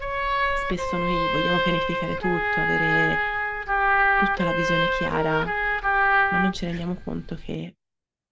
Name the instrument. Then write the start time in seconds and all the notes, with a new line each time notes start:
oboe
0.00 C#5
0.77 C5
2.21 G#4
3.66 G4
4.38 C5
5.11 A#4
5.45 G#4
5.82 G4